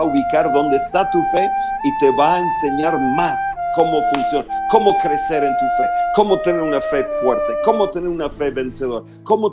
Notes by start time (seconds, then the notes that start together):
0.00 F5
0.89 G5
1.78 A5
2.66 G5
3.55 F5
4.47 G5
5.31 F5
6.24 D#5
7.06 D5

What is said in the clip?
a ubicar donde está tu fe y te va a enseñar más cómo funciona, cómo crecer en tu fe, cómo tener una fe fuerte, cómo tener una fe vencedora, cómo